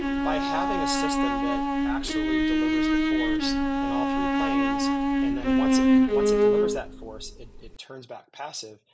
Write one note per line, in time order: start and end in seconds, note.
0.00 2.02 C#4
2.09 3.39 D#4
3.39 5.41 C#4
5.43 6.07 C4
6.07 6.75 G#3